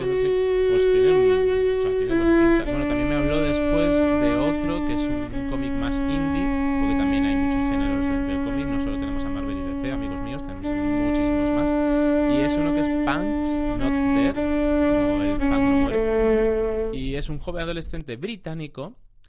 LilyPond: \new Staff \with { instrumentName = "viola" } { \time 4/4 \tempo 4 = 113 fis'1 | e'4 d'2.~ | d'2 cis'2~ | cis'1~ |
cis'1 | d'1~ | d'2 cis'4 d'4~ | d'4 cis'4 a2 | }